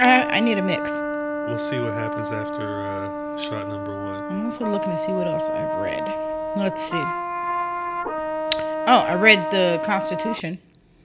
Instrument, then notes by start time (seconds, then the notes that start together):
trombone
0.01 D4
4.60 D#4
6.90 F4
8.07 D#4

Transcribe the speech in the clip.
I, I need a mix. We'll see what happens after uh, shot number one. I'm also looking to see what else I've read. Let's see. Oh, I read the Constitution.